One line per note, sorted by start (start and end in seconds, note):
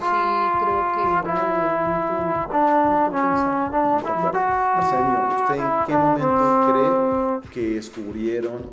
0.00 1.24 F4
1.24 2.48 E4
2.52 3.11 D4
3.11 3.71 C#4
3.71 4.02 D4
4.04 4.33 E4
4.33 5.57 F#4
5.57 5.88 E4
5.88 6.19 D4
6.19 7.42 C4